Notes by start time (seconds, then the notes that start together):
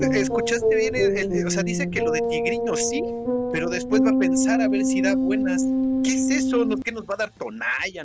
0.00 C4
0.30 A#3
0.60 A3
0.97 G3
1.29 F3
1.96 A#3
3.25 B3
3.90 C4